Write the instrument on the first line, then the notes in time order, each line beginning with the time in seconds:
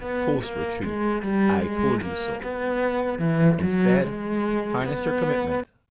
cello
0.00 B3
0.42 A#3
0.83 G#3
1.22 G3
1.60 G#3
2.01 A#3
2.43 B3
3.18 E3
3.62 F#3
4.01 G#3
4.84 B3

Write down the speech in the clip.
post retreat, I told you so. Instead, harness your commitment